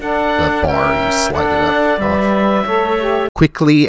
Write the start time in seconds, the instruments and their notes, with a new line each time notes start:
0.00 cello D4, saxophone A4, clarinet D5, oboe F#5
0.65 cello C#4, saxophone A#4, clarinet E5, oboe G5
1.32 cello D4, saxophone A4, clarinet D5, oboe F#5
1.97 cello G3, saxophone B4, oboe E5
2.64 cello A3, saxophone A4, clarinet C#5
2.99 saxophone G4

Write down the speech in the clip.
the bar you slide it up and off quickly